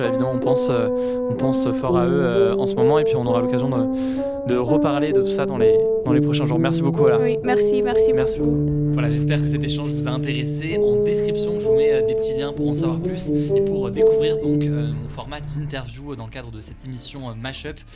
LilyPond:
\new Staff \with { instrumentName = "tuba" } { \time 4/4 \tempo 4 = 129 c'4 b2 c'4 | f4 g4 a4 b4 | c'4 cis'4 d'4 g4 | a4 d4 e4 a4 |
gis4 a4 d2~ | d2. gis4~ | gis4 a2 d8 e8 | fis8 d8 g4 a4 d4 | }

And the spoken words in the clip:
Évidemment, on pense, on pense fort à eux euh, en ce moment et puis on aura l'occasion de, de reparler de tout ça dans les, dans les prochains jours. Merci beaucoup. Voilà. Oui, merci, merci, merci beaucoup. Voilà, j'espère que cet échange vous a intéressé. En description, je vous mets euh, des petits liens pour en savoir plus et pour euh, découvrir donc mon format d'interview dans le cadre de cette émission Mashup,